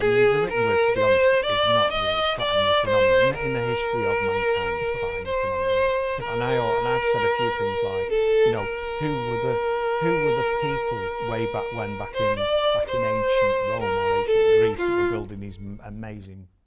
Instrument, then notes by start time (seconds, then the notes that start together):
violin
0.00 G#4
0.49 A#4
0.95 C5
1.42 D5
1.90 D#5
2.39 D5
2.85 C5
3.34 A#4
5.24 C5
6.19 A#4
8.09 A4
8.55 A#4
12.13 C5
12.36 D5
12.87 C5
13.79 A#4
14.27 A4
14.77 F4